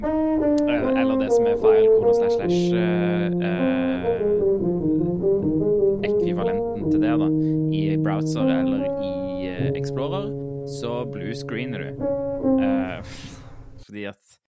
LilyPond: \new Staff \with { instrumentName = "tuba" } { \time 4/4 \tempo 4 = 150 dis'4 d'4 c'4~ c'16 ais8. | a4 ais4 f2~ | f4 c'4 ais8 gis8 g8 f8 | dis8 f8 g8 dis8 gis8 g8 gis8 f8 |
ais4 dis2.~ | dis4 c'4 cis'2 | cis1~ | cis2 cis'4 c'4 | }